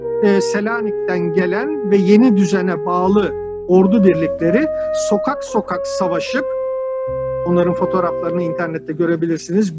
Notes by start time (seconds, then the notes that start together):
0.00 A#4
0.62 G#4
3.77 C#5
4.38 D#5
5.31 C#5
5.47 C5
5.65 C#5
6.25 C5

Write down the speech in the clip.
e, Selanik'ten gelen ve yeni düzene bağlı ordu birlikleri sokak sokak savaşıp Onların fotoğraflarını internette görebilirsiniz.